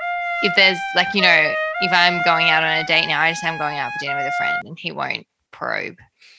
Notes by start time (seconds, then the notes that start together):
0.00 F5
0.56 G5
1.18 D#5
1.73 F5
2.59 F#5
2.88 G#5
4.06 F5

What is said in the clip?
if there's like, you know, if I'm going out on a date now, I just say I'm going out for dinner with a friend and he won't probe.